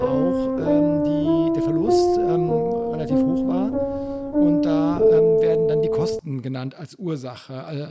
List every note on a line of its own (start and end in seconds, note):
0.00 0.61 C4
0.64 1.23 D4
1.23 1.85 E4
1.87 2.47 F4
2.47 3.09 A#3
3.09 3.71 C4
3.71 4.32 C#4
4.32 4.94 D4
4.97 6.19 A3